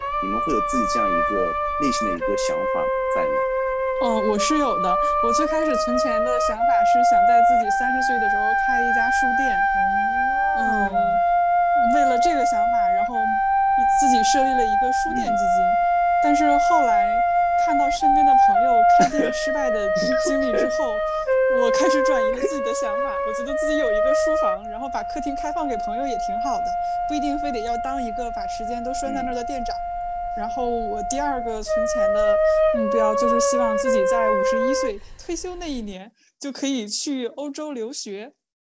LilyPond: \new Staff \with { instrumentName = "flute" } { \time 4/4 \tempo 4 = 55 d''2 c''2 | d''4 dis''4 f''4 g''4~ | g''2 f''2 | g''2 f''2~ |
f''8 g''8 f''8 dis''2 c''8~ | c''8 cis''4 dis''4 f''4.~ | f''1~ | f''4 dis''4 cis''4 c''4 | }